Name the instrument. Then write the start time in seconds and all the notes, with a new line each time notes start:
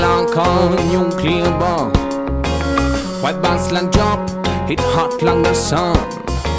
bassoon
0.00 A#3
0.43 F3
0.86 F#3
1.29 G#3
1.77 C#3
2.58 C#4
3.02 F#3
4.76 B3
5.19 A#3
5.62 G#3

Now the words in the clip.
long call nuclear bomb. White bounce land jump, hit hot like the sun.